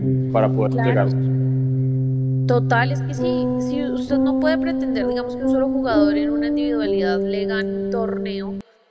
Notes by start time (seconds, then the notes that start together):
0.00 C3
3.17 B3
4.09 C4
4.99 B3
5.42 C4
5.92 D4
6.83 G3